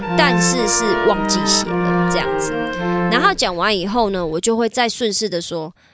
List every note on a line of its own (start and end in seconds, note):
0.00 1.12 F4
0.00 0.27 A#4
0.00 0.56 A5
0.06 0.58 F3
0.29 0.56 A4
0.56 0.80 A#3
0.56 1.38 A#4
0.56 1.09 D5
0.80 1.08 A3
1.09 1.66 G3
1.09 1.66 D#4
1.09 1.64 D#5
1.41 1.65 A4
1.65 2.19 F3
1.65 2.21 F4
1.65 2.74 A#4
1.65 2.21 D5
2.19 2.74 D#3
2.19 2.46 G4
2.19 3.31 C5
2.46 2.74 A#3
2.74 3.29 F3
2.74 3.31 F4
2.74 3.33 A4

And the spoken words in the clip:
但是是忘记写了这样子。然后讲完以后呢，我就会再顺势的说，